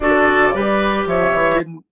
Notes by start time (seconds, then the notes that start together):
0.00 D4 F#4 A4 D5
0.53 G3 G4 B4
1.06 F3 C#5 E5
1.33 E3